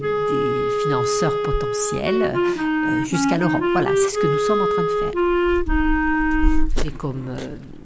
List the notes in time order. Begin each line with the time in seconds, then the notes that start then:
0.00 G#4
2.03 F#4
2.32 F4
2.55 D#4
3.10 C#4
3.37 D#4
3.59 F4
3.84 G4
4.12 G#4
5.13 F4
5.65 D#4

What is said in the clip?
des financeurs potentiels euh, jusqu'à l'Europe. Voilà, c'est ce que nous sommes en train de faire. Et comme